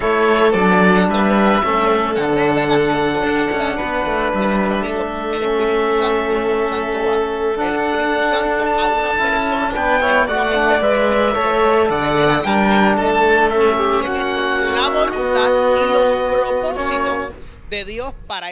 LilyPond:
<<
  \new Staff \with { instrumentName = "oboe" } { \time 4/4 \tempo 4 = 111 cis''4 d''4 e''2 | fis''1 | e''1~ | e''2 fis''2 |
a''2 g''4 fis''4 | e''2 fis''4 g''4 | a''4 e''4 fis''4. e''8 | dis''2. cis''4 | }
  \new Staff \with { instrumentName = "violin" } { \time 4/4 a'2 b'4 a'4~ | a'2. b'4~ | b'4 a'2.~ | a'1~ |
a'2 b'8 cis''8 d''4~ | d''4 cis''4 d''4 ais'4 | a'4. g'8 fis'2~ | fis'1 | }
  \new Staff \with { instrumentName = "trombone" } { \time 4/4 e'4 d'2 cis'4 | d'1~ | d'2 cis'2~ | cis'2 d'2~ |
d'4 e'4 d'8 e'8 fis'8 d'8 | b'4 a'2 d'4~ | d'4 cis'2. | b2. cis'4 | }
  \new Staff \with { instrumentName = "cello" } { \time 4/4 a4 fis4 g4 a4 | d2 d'8 cis'8 b8 a8 | g4 a2.~ | a2 d'2~ |
d'4 cis'4 b4 a4 | gis4 a4 d4 g4 | a2 ais2 | b2. ais4 | }
>>